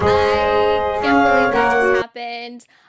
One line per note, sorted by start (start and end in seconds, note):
0.00 1.00 G#3
0.00 1.50 G#4
0.00 1.04 C5
0.00 1.02 D#5
1.01 1.26 C#4
1.01 2.02 C#5
1.01 1.54 F5
1.26 1.51 C4
1.52 2.02 A#3
1.52 1.77 A#4
1.52 2.02 F#5
1.79 2.02 F#4